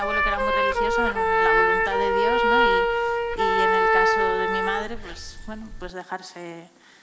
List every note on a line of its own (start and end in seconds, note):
0.00 0.37 D5
0.37 0.74 C5
0.74 1.12 A#4
1.15 1.90 A4
1.90 3.37 A#4
3.37 4.87 A4